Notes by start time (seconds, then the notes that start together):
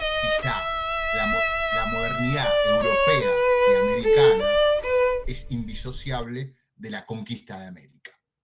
0.00 D#5
0.42 E5
2.42 D5
2.81 C#5
3.20 B4
4.03 A4
4.39 D5
4.83 B4